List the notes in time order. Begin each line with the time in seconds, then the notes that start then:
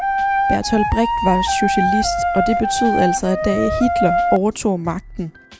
0.00 G5
0.61 G#5
0.90 A#5
1.47 G5
2.03 F5
2.62 G5
3.23 D#5
3.80 F5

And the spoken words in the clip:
Bertolt Brecht var socialist, og det betød altså, at da Hitler overtog magten,